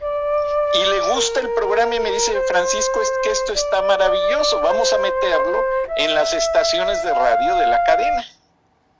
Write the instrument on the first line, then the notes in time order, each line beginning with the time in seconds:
flute
0.00 D5
1.14 A#4
2.33 C5
3.54 D5
4.68 C5
5.87 E5
7.04 F5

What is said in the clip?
Y le gusta el programa y me dice, Francisco, es que esto está maravilloso, vamos a meterlo en las estaciones de radio de la cadena